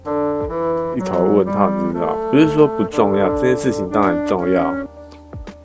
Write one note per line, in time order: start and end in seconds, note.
0.04 0.48 D3
0.48 0.96 E3
0.99 1.45 F#3
1.45 1.93 G3
1.93 2.89 A3
2.90 3.87 D3
3.89 4.37 D4
4.37 4.86 C#4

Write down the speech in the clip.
一头问号，你知道？不是说不重要，这件事情当然重要。